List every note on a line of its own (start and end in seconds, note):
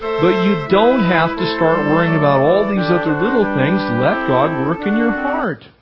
0.00 0.68 A3
0.00 0.67 A4
0.00 0.69 C5
0.00 1.36 E5
0.67 1.35 G#3
0.67 2.02 E4
0.67 1.37 B4
1.35 1.69 A3
1.35 2.73 A4
1.35 2.04 C5
1.71 2.05 G3
2.02 2.39 F#3
2.02 2.70 A3
2.02 3.06 D5
2.42 2.74 E3
2.74 3.40 D3
2.74 4.09 D4
2.74 3.06 G4
3.06 3.40 F#4
3.06 3.40 C5
3.40 4.08 G3
3.40 4.77 G4
3.40 4.08 B4
4.08 4.77 C4
4.08 4.77 E4
4.08 5.44 A4
4.77 5.44 D4
4.77 5.12 D4
4.77 5.44 F#4
5.12 5.44 C4